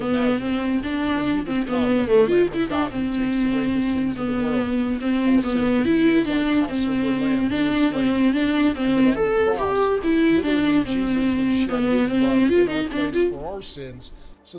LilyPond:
\new Staff \with { instrumentName = "viola" } { \time 4/4 \tempo 4 = 144 b4 c'4 d'4. c'8 | b4 a8 f'8 e'8 d'8 c'4~ | c'2 b2 | c'4 b4 e'4 d'4 |
c'2 d'4 c'4 | d'4 c'4 a'4 g'4 | e'4 d'4 c'2 | b4 c'4 f'8 dis'8 d'8 f'8 | }